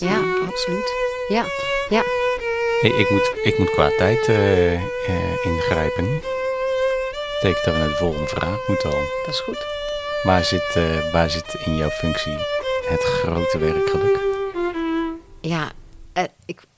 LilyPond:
\new Staff \with { instrumentName = "violin" } { \time 4/4 \tempo 4 = 126 fis'4 b'2 cis''4 | b'4 ais'4 b'4 a'4~ | a'2 b'2~ | b'4 c''2 d''4~ |
d''4 c''2. | d''1 | dis''2 d''8 c''8 b'4 | c''8 g'2 f'8 e'4 | }